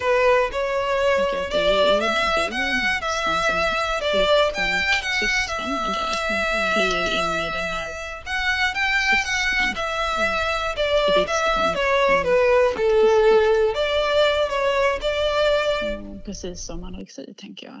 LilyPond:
\new Staff \with { instrumentName = "violin" } { \time 4/4 \tempo 4 = 120 b'4 cis''2 d''4 | e''4 fis''4 e''2 | d''4 g''4 fis''4 e''4~ | e''1~ |
e''8 fis''4 g''4 fis''4 e''8~ | e''4. d''4 e''4 cis''8~ | cis''8 b'4 a'2 d''8~ | d''4 cis''4 d''2 | }